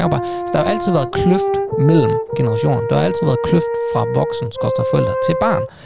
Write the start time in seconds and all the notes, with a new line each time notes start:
0.01 F4
1.11 G4
1.69 A4
2.28 A#4
4.54 C5